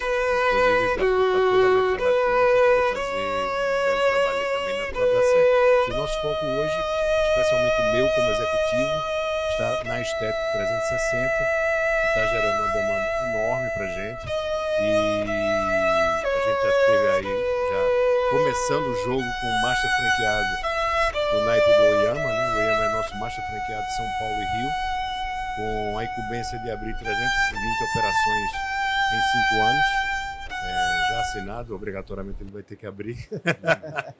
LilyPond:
\new Staff \with { instrumentName = "violin" } { \time 4/4 \tempo 4 = 61 b'4 fis'4 b'4 cis''4~ | cis''4 b'4 dis''2~ | dis''2 e''2~ | e''2~ e''8 dis''4 e''8~ |
e''8 cis''4 b'2 fis''8~ | fis''4 e''8 d''4 e''4 fis''8~ | fis''2.~ fis''8 g''8 | a''4 g''2 fis''4 | }